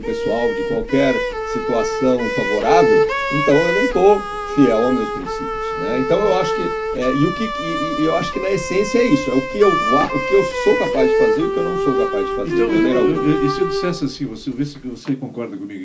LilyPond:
\new Staff \with { instrumentName = "viola" } { \time 4/4 \tempo 4 = 137 ais'2 b'4 a'4~ | a'4 b'4 a'4 cis''4 | b'4 gis'2. | a'1 |
d''2. c''4~ | c''2 d''4 c''4 | b'4 a'4 g'2~ | g'8 f'8 e'8 fis'8 g'2 | }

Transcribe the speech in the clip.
pessoal, de qualquer situação favorável, então eu não estou fiel aos meus princípios. Né? Então eu acho que é, e o que e, e, eu acho que na essência é isso, é o que eu o que eu sou capaz de fazer e o que eu não sou capaz de fazer. Então, então eu, eu, e se eu dissesse assim, você vê se você concorda comigo